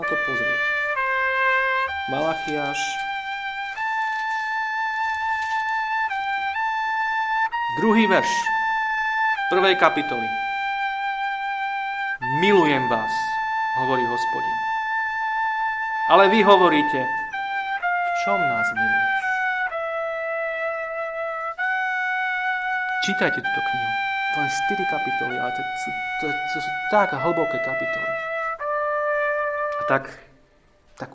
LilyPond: \new Staff \with { instrumentName = "trumpet" } { \time 4/4 \tempo 4 = 64 d''4 c''4 g''2 | a''2~ a''8 g''8 a''4 | ais''4 a''4 g''2~ | g''4 a''2.~ |
a''2~ a''8 g''8 f''4 | g''8 fis''8 e''2 fis''4~ | fis''4 g''2 fis''4~ | fis''4 e''4. d''4. | }